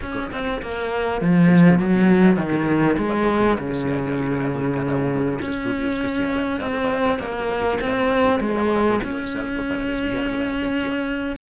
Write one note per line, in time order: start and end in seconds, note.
0.01 0.31 C#4
0.31 0.61 C4
0.61 1.21 A#3
1.21 1.79 F3
1.79 2.36 F#3
2.36 2.96 D#3
2.97 3.57 G#3
3.58 5.38 C#3
5.41 6.60 C#4
6.60 7.18 C4
7.18 7.78 A#3
7.80 8.40 C4
8.40 9.00 G#3
9.03 11.36 C#4